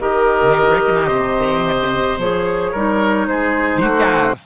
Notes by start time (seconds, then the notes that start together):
0.00 D#3 G4 A#4 D#5
1.07 C3 C5
2.17 F3 G#4 C#5
2.71 G3 D#4 A#4
3.27 G#3 G#4 C5
3.80 A3 F#4